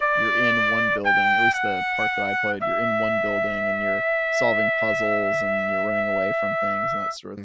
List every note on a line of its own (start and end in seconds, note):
0.00 1.01 D5
1.03 1.53 G5
1.53 2.56 F#5
2.60 7.17 E5